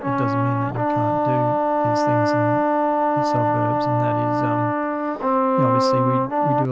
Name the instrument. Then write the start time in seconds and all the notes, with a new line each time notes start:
trombone
0.00 C#4
0.75 D4
5.21 C4
6.29 D4